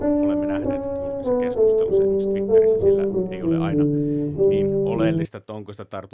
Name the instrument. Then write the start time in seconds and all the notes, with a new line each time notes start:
tuba
0.00 D4
0.64 C#4
1.24 B3
1.55 A3
1.89 G3
2.48 A3
2.81 G3
3.12 F#3
3.42 E3
3.69 D3
4.36 G3
4.95 E3